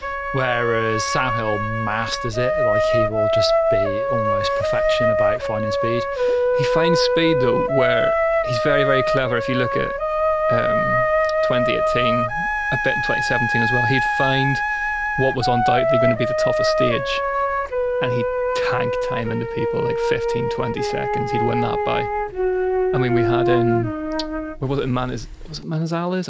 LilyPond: \new Staff \with { instrumentName = "flute" } { \time 4/4 \tempo 4 = 78 cis''2. dis''4 | e''4 cis''4 dis''4 cis''4 | b'2 e''4 dis''4 | cis''4 dis''2. |
gis''1 | fis''8 e''8 dis''4 cis''4 b'4~ | b'4 ais'2 gis'4~ | gis'4 fis'4 f'4 dis'4 | }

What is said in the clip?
Whereas Sam Hill masters it, like he will just be almost perfection about finding speed. He finds speed though, where he's very, very clever. If you look at um, 2018, a bit in 2017 as well, he'd find what was undoubtedly going to be the toughest stage and he'd tank time into people like 15, 20 seconds. He'd win that by. I mean, we had in, where was it, Maniz, was it Manizales?